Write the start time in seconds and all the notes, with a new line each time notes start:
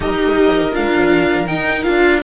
0.00 D#4 G4 A#4 D#5
0.72 D4 F4 F5
1.46 D#4 G5
1.83 D4 F4 F5